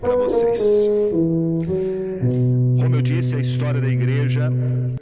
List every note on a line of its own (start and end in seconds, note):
0.03 0.31 B3
0.31 0.58 A#3
0.58 1.11 G#3
1.11 1.67 E3
1.67 2.21 F#3
2.21 4.97 B2